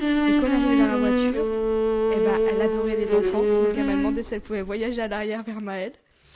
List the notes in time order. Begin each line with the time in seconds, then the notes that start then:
0.00 D4
0.46 C#4
0.89 B3
1.33 A3
3.08 G#3
3.20 F#3
3.32 G#3
3.74 C#4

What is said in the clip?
et quand elle arrivait dans la voiture, eh ben, elle adorait les enfants, donc elle m'a demandé si elle pouvait voyager à l'arrière vers Maëlle.